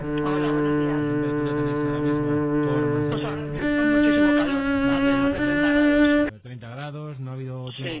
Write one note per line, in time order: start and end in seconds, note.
0.00 3.58 D3
3.61 4.46 D4
4.46 5.35 C#4
5.37 6.26 D4